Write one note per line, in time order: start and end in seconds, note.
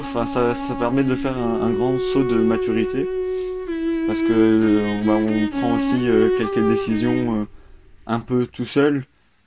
0.00 1.36 C#4
1.36 3.67 F#4
3.67 4.59 E4
4.62 5.03 D#4
5.03 5.26 E4
5.28 5.51 D#4
5.51 5.97 C#4
5.97 6.42 F#4
6.42 6.88 G4
6.89 7.35 D#4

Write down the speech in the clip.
Enfin, ça, permet de faire un, grand saut de maturité parce que on, prend aussi quelques décisions un peu tout seul.